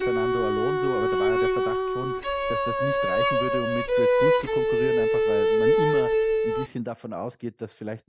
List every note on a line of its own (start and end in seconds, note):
0.00 2.22 F#4
2.23 3.87 C#5
3.87 4.43 B4
4.46 6.66 A4